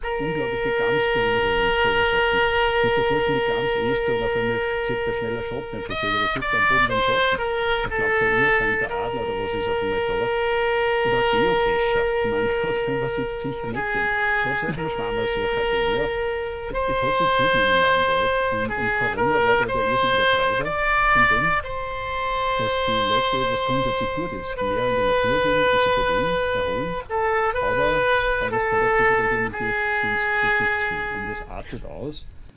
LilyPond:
\new Staff \with { instrumentName = "oboe" } { \time 4/4 \tempo 4 = 61 ais'1~ | ais'2 dis''8 d''8 c''8 ais'8 | a'4 ais'2.~ | ais'2 gis'4 ais'4~ |
ais'4 c''2 gis'8 ais'8 | c''4 d''4 c''2~ | c''4 b'2~ b'8 a'8 | b'4 a'4 gis'2 | }